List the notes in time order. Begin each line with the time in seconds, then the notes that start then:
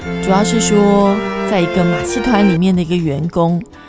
0.00 F3 C4 A4 F5
1.03 G3 G4 A#4 E5
1.55 A3 F4 C5 F5
2.05 A#3 A#4 G5
2.33 C4 E4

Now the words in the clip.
主要是说，在一个马戏团里面的一个员工，